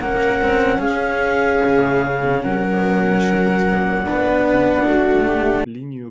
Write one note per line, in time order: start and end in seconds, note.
0.00 0.41 A#3
0.00 4.05 C#4
0.00 0.78 A#4
0.00 0.81 F#5
0.41 0.78 C4
0.78 1.59 C#4
0.78 2.40 G#4
0.78 2.42 F5
1.64 2.44 C#3
2.42 4.06 F#3
2.42 4.04 A#4
2.42 5.64 F#5
4.05 4.87 B3
4.05 5.64 D4
4.05 4.85 B4
4.85 5.64 A3
4.85 5.26 F#4
5.26 5.64 G4